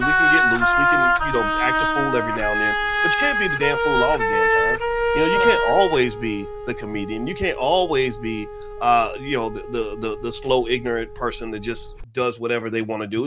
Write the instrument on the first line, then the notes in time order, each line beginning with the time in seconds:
oboe
0.00 F#4
0.59 F4
1.19 D#4
2.40 G#4
3.60 A#4
4.18 A4
4.80 A#4
5.97 G#4